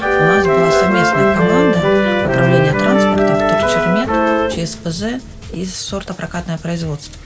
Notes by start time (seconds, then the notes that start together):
0.00 B3 G4 D5 G5
0.44 C4 C5 E5
0.70 B3
0.87 A3 F4 F5
1.13 G3 G4 E5
1.35 F3 A4 D5
1.81 G3 G4 B4
2.04 F4
2.25 C3 E4 G4 C5
2.70 G3 D4 B4 D5
2.93 A4
3.16 G4 E5
3.39 A4
3.60 G#3 B3 B4
4.05 A3 E4 A4 C5